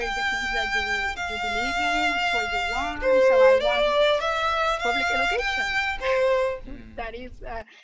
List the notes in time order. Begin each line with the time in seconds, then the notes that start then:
0.00 G5
1.16 F5
3.01 C5
3.60 D5
4.20 E5
4.79 F5
5.38 G5
6.00 C5